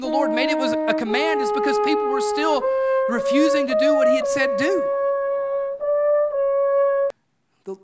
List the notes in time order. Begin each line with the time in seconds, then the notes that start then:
0.03 D#4
1.05 G#4
2.60 C5
3.14 C#5
3.68 D#5
4.21 C#5
5.80 D5
6.31 C#5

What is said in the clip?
the Lord made it was a command is because people were still refusing to do what He had said do. The